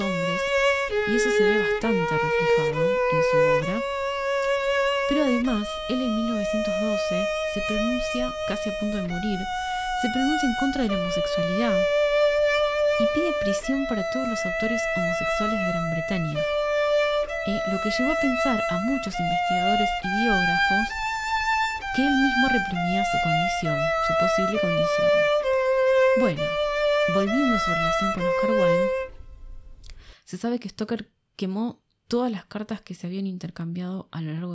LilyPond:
\new Staff \with { instrumentName = "violin" } { \time 4/4 \tempo 4 = 66 cis''4 gis'4 ais'4 b'4 | cis''2 dis''2~ | dis''2 fis''2 | d''2. e''4~ |
e''2 d''4 e''4~ | e''4 f''4 g''4 a''4 | g''4 f''4 e''4 d''4 | c''4 d''4 e''4 c''4 | }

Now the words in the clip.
hombres, y eso se ve bastante reflejado en su obra. Pero además, él en 1912 se pronuncia, casi a punto de morir, se pronuncia en contra de la homosexualidad y pide prisión para todos los autores homosexuales de Gran Bretaña, eh, lo que llevó a pensar a muchos investigadores y biógrafos que él mismo reprimía su condición, su posible condición. Bueno, volviendo a su relación con Oscar Wilde, se sabe que Stoker quemó todas las cartas que se habían intercambiado a lo largo